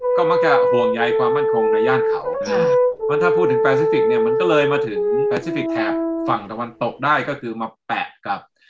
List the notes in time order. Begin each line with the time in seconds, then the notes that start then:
0.00 B4
0.97 A4
2.23 B4
2.33 C#5
2.46 B4
2.99 A4
4.92 G#4
5.41 E4